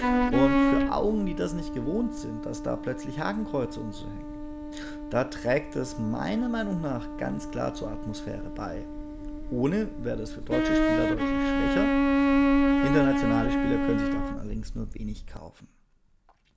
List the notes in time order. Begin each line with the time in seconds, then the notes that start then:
0.00 B3
0.32 C#4
0.89 D4
10.51 D#4
11.18 C#4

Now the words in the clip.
Und für Augen, die das nicht gewohnt sind, dass da plötzlich Hakenkreuze und so hängen, da trägt es meiner Meinung nach ganz klar zur Atmosphäre bei. Ohne wäre das für deutsche Spieler deutlich schwächer. Internationale Spieler können sich davon allerdings nur wenig kaufen.